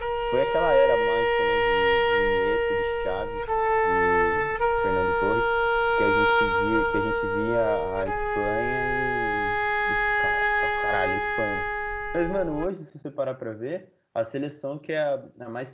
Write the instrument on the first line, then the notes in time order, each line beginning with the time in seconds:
oboe
0.00 A#4
3.47 A4
4.59 A#4
8.06 G#4